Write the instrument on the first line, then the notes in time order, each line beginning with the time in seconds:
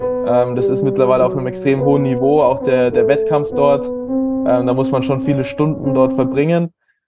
tuba
0.00 B3
0.57 G3
1.18 F#3
1.78 B3
2.35 C#4
2.60 B3
2.91 A3
3.51 B3
4.08 C4
5.23 C#4
5.83 C4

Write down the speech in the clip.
Ähm, das ist mittlerweile auf einem extrem hohen Niveau, auch der, der Wettkampf dort. Ähm, da muss man schon viele Stunden dort verbringen.